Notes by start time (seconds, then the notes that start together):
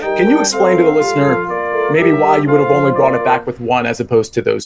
0.00 G3 D#4 A#4 G5
0.28 D4
0.50 A3 C4 C5 F5
0.75 A#4
0.98 G3 F4 A4
1.25 F3
1.47 A#3 A#4 D5
1.71 A3
1.95 G3 G4 E5
2.45 A3 F4 C5 F5
2.71 F3
2.94 A#3 D5
3.18 A#4